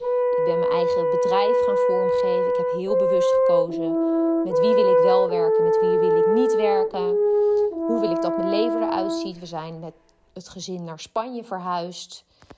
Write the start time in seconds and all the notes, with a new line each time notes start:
0.00 B4
2.86 C5
3.68 E4
4.49 B4
5.29 A4
6.93 G#4
7.71 E4